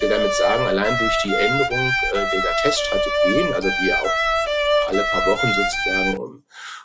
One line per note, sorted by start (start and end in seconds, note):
0.00 0.82 D5
0.84 1.26 E5
1.27 1.70 F5
1.70 2.13 G5
2.14 2.76 E5
2.76 3.61 D5
3.61 4.03 G5
4.03 4.46 E5
4.46 4.88 D5
4.93 5.35 E5
5.35 5.72 F5
5.72 6.14 G5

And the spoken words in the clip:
will damit sagen, allein durch die Änderung äh, dieser Teststrategien, also die ja auch alle paar Wochen sozusagen um,